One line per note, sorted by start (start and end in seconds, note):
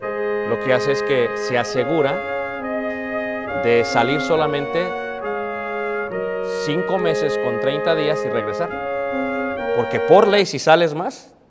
0.00 1.75 G#3
0.00 4.36 G#4
0.00 1.74 C5
0.00 1.75 D#5
1.75 2.59 C#4
1.75 2.61 C#5
1.75 2.62 F5
2.59 3.45 C4
2.59 3.47 D#5
3.47 3.89 C#4
3.47 6.95 C#5
3.47 4.33 F5
3.89 4.32 C4
4.33 5.22 A#3
4.33 5.21 F#4
4.33 5.20 F#5
5.21 6.09 G#3
5.21 6.08 G#4
5.21 6.11 F5
6.09 6.95 F#3
6.09 6.96 A#4
6.09 8.69 D#5
6.95 8.68 G#3
6.95 9.57 G#4
6.95 8.72 C5
8.69 9.10 C#4
8.69 10.42 C#5
8.69 9.56 F5
9.10 9.54 C4
9.56 10.42 A#3
9.56 10.42 A#4
9.56 10.42 G5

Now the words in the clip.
lo que hace es que se asegura de salir solamente cinco meses con 30 días y regresar. Porque por ley, si sales más,